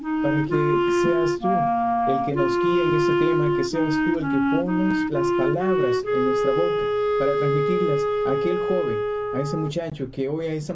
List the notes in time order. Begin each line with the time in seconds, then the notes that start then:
0.00 D#4
0.48 F4
1.38 A#3
2.34 F4
3.70 D#4
4.18 C#4
4.63 D#4
5.11 F4
5.56 F#4
6.03 G#4